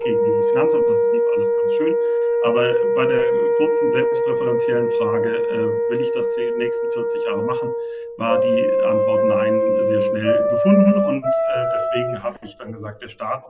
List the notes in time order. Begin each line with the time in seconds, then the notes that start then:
0.00 A#4
8.27 C5
10.23 D5
11.23 E5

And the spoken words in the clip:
gegen dieses Finanzamt, das lief alles ganz schön. Aber bei der kurzen selbstreferenziellen Frage, äh, will ich das die nächsten 40 Jahre machen, war die Antwort Nein sehr schnell gefunden. Und äh, deswegen habe ich dann gesagt, der Staat